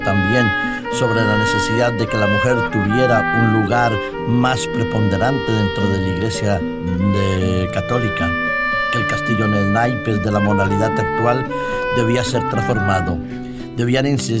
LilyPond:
\new Staff \with { instrumentName = "oboe" } { \time 4/4 \tempo 4 = 146 gis'2 ais'2~ | ais'4 c''4 ais'8 gis'8 g'4~ | g'4 c''4 ais'2~ | ais'1~ |
ais'4 c''4 d''2~ | d''1~ | d''4 c''8 ais'8 a'2 | b'2 a'8 g'8 fis'4 | }